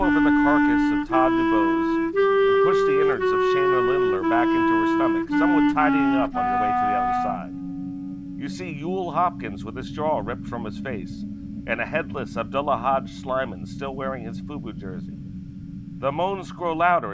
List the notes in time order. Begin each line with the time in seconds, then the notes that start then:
0.00 D4
1.09 E4
2.13 G4
3.17 F#4
4.19 E4
5.29 D4
5.74 C#4
6.33 B3
7.37 C#4